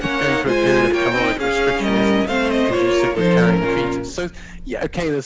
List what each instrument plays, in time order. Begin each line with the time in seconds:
0.00 cello A#3, viola C#4, violin C#5 F#5
0.22 viola D#4
0.45 cello G#3, viola F4, violin C5 G#5
0.92 cello A#3, violin C#5 G5
1.12 cello C4, viola D#4, violin D#5
1.37 cello C#4, viola C#4, violin G#4 F5
1.79 cello G3, violin A#4 D#5
2.27 cello A3, viola C4, violin C5 F5
2.49 violin D#5
2.69 viola F4, violin C#5
2.75 cello A#3
2.98 violin A#4
3.14 cello F3, viola D#4, violin A4 C5
3.41 viola C#4, violin A#4
3.61 cello A#2, violin F4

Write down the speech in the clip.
going through a period of caloric restriction isn't conducive with carrying a fetus. So yeah okay there's